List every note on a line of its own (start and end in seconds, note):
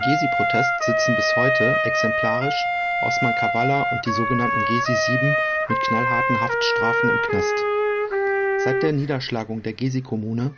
0.00 0.80 F5
0.80 2.41 D#5
2.41 4.03 F5
4.05 4.85 C#5
4.85 5.66 D#5
5.69 6.49 C5
6.49 7.29 A#4
7.29 8.10 G#4
8.11 8.92 G4